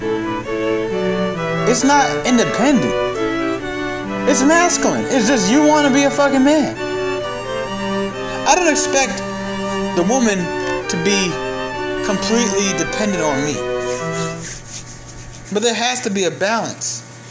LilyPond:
<<
  \new Staff \with { instrumentName = "violin" } { \time 4/4 \tempo 4 = 133 a'8 b'8 cis''4 d''4 e''4 | fis''4 e''4 d''4 e''4 | fis''4 e''2 fis''4~ | fis''2. a''4 |
ais''2 a''2 | ais''2. a''4 | g''4 a''4. ais''4. | g''4 fis''4 dis''4 e''4 | }
  \new Staff \with { instrumentName = "violin" } { \time 4/4 e'4 a'2 b'8 cis''8 | d''4 cis''4 b'4 a'8 g'8 | fis'4 b'4 a'2~ | a'2. d''4~ |
d''8 c''8 d''4 dis''4 d''4~ | d''2.~ d''8 c''8 | ais'4 dis''4 d''2 | e''8 c''4. b'2 | }
  \new Staff \with { instrumentName = "viola" } { \time 4/4 cis'8 d'8 e'4 fis'4 g'4 | a'4. g'8 fis'4 e'4 | d'2 cis'4 d'4~ | d'2~ d'8 e'8 fis'4 |
g'2. fis'4 | g'2. fis'4 | g'2 fis'4 g'4~ | g'4 a'4 fis'4 g'4 | }
  \new Staff \with { instrumentName = "cello" } { \time 4/4 a,4 a4 fis4 e4 | d4 a4 b4 cis'4 | d'4 g4 a4 d4~ | d2. d'8 cis'8 |
b8 a8 g4 c'4 d'4 | g2. d'4 | dis'8 d'8 c'4 d'4 g4 | c'8 b8 a4 b4 e4 | }
>>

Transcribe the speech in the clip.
it's not independent. It's masculine. It's just you want to be a fucking man. I don't expect the woman to be completely dependent on me. But there has to be a balance.